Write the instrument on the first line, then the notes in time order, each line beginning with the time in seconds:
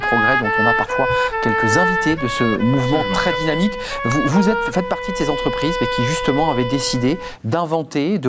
oboe
0.00 G#4
0.43 A4
0.88 B4
1.31 A4
2.16 C#5
2.58 B4
3.89 C#5
4.31 A#4
4.71 B4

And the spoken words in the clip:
Progrès, dont on a parfois quelques invités de ce mouvement très dynamique. Vous, vous êtes, faites partie de ces entreprises mais qui justement avaient décidé d'inventer, de